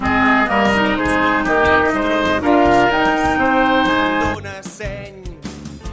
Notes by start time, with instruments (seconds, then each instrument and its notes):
0.00 bassoon G#3, clarinet C4, oboe G#4, flute D#5
0.47 bassoon G3, clarinet A#3, oboe A#4
0.75 clarinet D#4
0.96 bassoon G#3, oboe G#4, flute C5
1.43 bassoon D#3, oboe G4, flute D#5
1.93 bassoon G#3, oboe C5
2.40 bassoon D4, clarinet F4, oboe A#4, flute F5
2.91 bassoon D#4, clarinet D#4, flute G5
3.37 bassoon C4, oboe C5
3.86 bassoon G#3, flute G#5